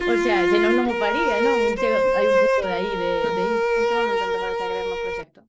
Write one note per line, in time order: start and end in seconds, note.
0.00 0.86 F4
0.89 1.75 A#4
1.76 2.62 C5
2.62 5.23 A#4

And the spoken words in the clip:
O sea, senón non o faría, non? Chego, hai un punto de aí de, mm. de isto. En que momento empezades a creer no proxecto?